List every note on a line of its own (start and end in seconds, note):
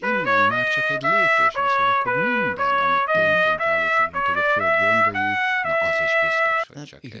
0.02 0.25 B4
0.25 0.50 C#5
0.50 1.01 D#5
1.03 1.54 E5
1.55 2.05 C#5
2.05 2.56 B4
2.57 3.07 C#5
3.07 3.58 D#5
3.59 4.10 E5
4.13 4.35 C#5
4.35 4.59 D5
4.59 5.11 E5
5.14 5.64 F#5
5.64 6.64 E5